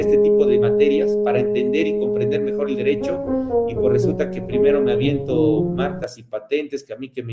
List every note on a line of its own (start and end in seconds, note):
0.00 3.00 G#3
3.00 3.26 C#4
3.26 3.50 C4
3.50 3.75 A#3
3.75 4.00 G#3
4.00 4.50 F#3
4.51 5.01 G#3
5.02 5.28 C#3
5.30 5.55 D#3
5.55 5.77 F3
5.77 6.02 F#3